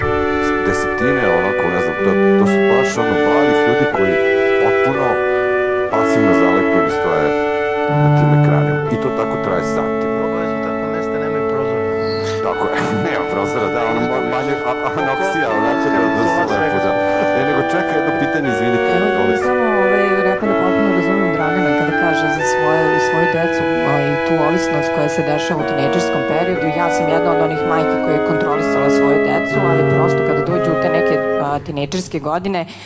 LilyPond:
<<
  \new Staff \with { instrumentName = "trumpet" } { \time 4/4 \tempo 4 = 61 d''2~ d''8 e''8 fis''4 | e''4 d''4 e''4 fis''4~ | fis''4 e''2.~ | e''8. fis''2~ fis''8 g''8 a''16~ |
a''8. g''2 fis''4 d''16~ | d''8. e''4 fis''8 g''8 a''4 gis''16~ | gis''2 fis''2~ | fis''4 e''2 dis''4 | }
  \new Staff \with { instrumentName = "clarinet" } { \time 4/4 a'4 b'4. cis''8 d''4 | b'2 a'2~ | a'1~ | a'1~ |
a'8. d''2 cis''4 b'16~ | b'8. a'2 b'4~ b'16~ | b'2 cis''4 b'8 gis'8 | a'8 gis'4. g'4 gis'4 | }
  \new Staff \with { instrumentName = "horn" } { \time 4/4 fis'2 g'4 a'4 | g'4 fis'4 e'4 d'4~ | d'4 cis'2.~ | cis'8. d'2. e'16~ |
e'8. d'4 e'4 fis'4~ fis'16~ | fis'8. e'4 d'8 e'8 fis'4 e'16~ | e'2. d'4 | dis'4 gis4 ais4 c'4 | }
  \new Staff \with { instrumentName = "double bass" } { \time 4/4 d'4 b4 g4 d'4 | e'4 b4 cis'4 d'4 | d4 a2.~ | a8. d'2. cis'16~ |
cis'8. b2 ais4 b16~ | b8. cis'4 d'4 dis'4 e'16~ | e'2 ais4 b4 | c'4 cis'4 cis4 gis4 | }
>>